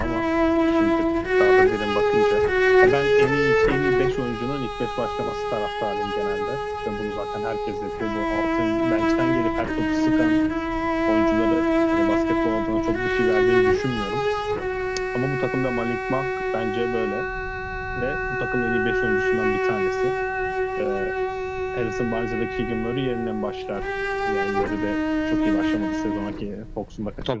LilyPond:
\new Staff \with { instrumentName = "cello" } { \time 4/4 \tempo 4 = 73 e'4. fis'8 gis'4 fis'8 gis'8 | a'8 fis'8 gis'2.~ | gis'4.~ gis'16 e'2 dis'16~ | dis'8. e'2. fis'16~ |
fis'8. gis'4 fis'2~ fis'16~ | fis'1~ | fis'1~ | fis'4 g'4 dis'2 | }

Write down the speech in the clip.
ama şimdi daha da derin bakınca. Ya ben en iyi en iyi 5 oyuncunun ilk 5 başlaması taraftarıyım genelde. Ve bunu zaten herkes yapıyor. Bu altın bench'ten gelip her topu sıkan oyuncuları hani basketbol adına çok bir şey verdiğini düşünmüyorum. Ama bu takımda Malik Monk bence böyle. Ve bu takımın en iyi 5 oyuncusundan bir tanesi. Ee, Harrison Barnes ya da Keegan Murray yerine mi başlar? Yani Murray de çok iyi başlamadı sezonaki Fox'un da kaçırdığı